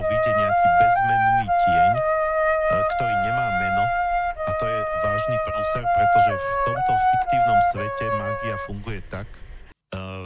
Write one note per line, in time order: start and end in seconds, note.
0.00 0.48 D#5
0.48 0.95 F5
0.95 1.43 G5
1.47 1.93 F5
1.93 2.88 D#5
2.88 4.34 F5
4.35 5.80 D#5
5.82 6.29 F5
6.29 6.75 C#5
6.75 7.24 F#5
7.25 7.74 F5
7.75 8.72 C#5